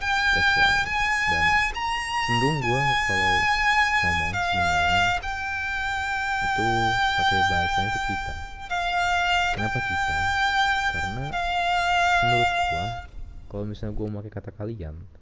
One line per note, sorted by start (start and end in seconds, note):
0.00 0.85 G5
0.85 1.72 G#5
1.74 2.61 A#5
2.61 4.32 G#5
4.32 5.19 F5
5.22 8.69 G5
8.69 9.56 F5
9.57 11.31 G5
11.31 13.05 F5